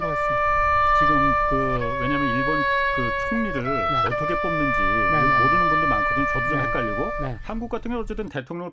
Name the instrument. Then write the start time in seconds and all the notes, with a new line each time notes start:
oboe
0.00 D5
1.79 C#5
3.64 E5
4.10 D5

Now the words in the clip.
것 같습니다. 지금 그 왜냐하면 일본 그 총리를 네. 어떻게 뽑는지 네, 네, 모르는 분들 많거든요. 저도 좀 네. 헷갈리고 네. 한국 같은 경우 어쨌든 대통령을